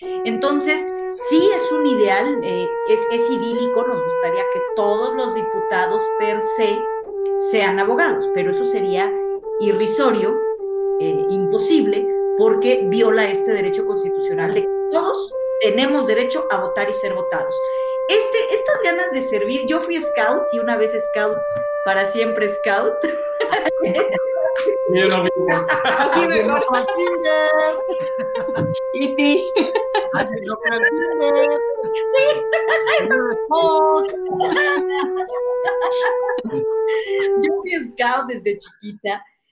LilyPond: \new Staff \with { instrumentName = "horn" } { \time 4/4 \tempo 4 = 51 fis'4 b'4 ais'4 b'4 | a'2 g'2 | a'4 g'2.~ | g'4 c''2.~ |
c''4 d''2. | c''1~ | c''2 ais'4 a'4~ | a'8 g'8 fis'4 b'4 a'8 g'8 | }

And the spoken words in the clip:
Entonces, sí es un ideal, eh, es, es idílico, nos gustaría que todos los diputados per se sean abogados, pero eso sería irrisorio, eh, imposible, porque viola este derecho constitucional de que todos tenemos derecho a votar y ser votados. Este, estas ganas de servir, yo fui scout y una vez scout, para siempre scout. Yo no vi-. Y ti. Yo fui scout desde chiquita